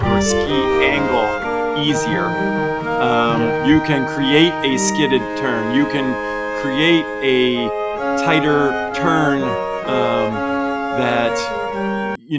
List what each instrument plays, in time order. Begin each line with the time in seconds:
0.00 double bass G3, saxophone G4, violin A#4, clarinet D5
0.24 saxophone F4, violin A4
0.47 double bass C4, saxophone D#4, violin G4, clarinet D#5
0.70 double bass A#3
0.91 double bass G#3, violin C5, clarinet F5
1.40 double bass A#3, saxophone D4, violin A#4
1.87 double bass D#3, saxophone D#4, clarinet G5
2.10 double bass F3
2.35 double bass G3
2.56 double bass D#3
2.81 double bass A#3, clarinet F5
3.05 saxophone D4
3.28 double bass D#3, saxophone D#4, clarinet G5
4.23 double bass D#4
4.67 double bass G3, clarinet A#5
5.15 double bass G#3, violin C5, clarinet G#5
7.51 saxophone G#4, clarinet D#5
7.96 double bass C#4, violin C#5, clarinet F5
8.43 double bass C4, violin D#5, clarinet F#5
8.89 double bass C#4, violin C#5, clarinet F5
9.37 double bass F#3, saxophone A#4, clarinet D#5
9.82 double bass G#3, saxophone G#4, violin C5
10.31 double bass C#4, violin C#5, clarinet F5
11.02 double bass C4
11.25 double bass A#3, saxophone A#4
11.50 double bass G#3
11.71 double bass G3, clarinet G5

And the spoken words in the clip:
your ski angle easier. Um, Yeah. You can create a skidded turn. You can create a tighter turn um, that you